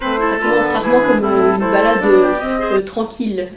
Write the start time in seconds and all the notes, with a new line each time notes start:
0.00 A3 C4 B4 C5
0.18 E4 A4
0.39 D3 F4 B4
0.59 B3
0.80 E3 E4 G#4
1.00 D4
1.20 A2 C4 E4 A4
1.58 A3 E4 A4 C5
1.98 B3 D4 D5
2.21 G4
2.39 C4 D#5
2.58 G#4 C5